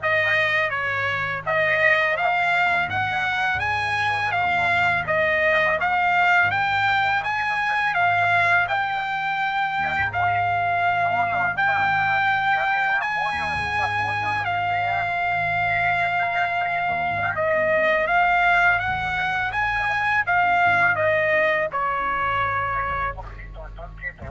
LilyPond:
\new Staff \with { instrumentName = "trumpet" } { \time 4/4 \tempo 4 = 83 dis''4 cis''4 dis''4 f''4 | fis''4 gis''4 f''4 dis''4 | f''4 g''4 gis''4 f''4 | g''2 f''2 |
g''2 gis''2 | f''1 | dis''4 f''4 fis''4 gis''4 | f''4 dis''4 cis''2 | }